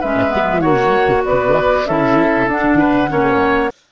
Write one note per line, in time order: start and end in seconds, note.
0.00 0.64 G#3
0.00 0.29 C#4
0.00 0.61 B4
0.00 0.60 E5
0.29 0.60 B3
0.60 1.24 A#3
0.60 1.84 F#4
0.60 1.22 C#5
0.60 1.22 F#5
1.24 1.85 B3
1.24 1.87 B4
1.24 1.86 D5
1.85 2.47 C#4
1.85 2.50 E4
1.85 2.78 A4
1.85 2.48 E5
2.47 3.09 D4
2.47 3.08 D4
2.47 3.70 F#5
2.78 3.09 B4
3.08 3.70 A#3
3.08 3.70 C#4
3.08 3.70 C#5